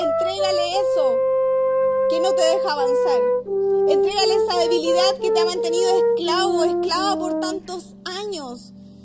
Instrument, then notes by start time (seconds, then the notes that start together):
horn
0.00 E5
0.37 D5
0.72 C5
2.76 B4
3.45 G4
4.17 A4
4.52 A#4
4.83 C5
5.19 A4
5.54 A#4
6.23 F4
6.92 D#4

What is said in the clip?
Entrégale eso que no te deja avanzar. Entrégale esa debilidad que te ha mantenido esclavo esclava por tantos años,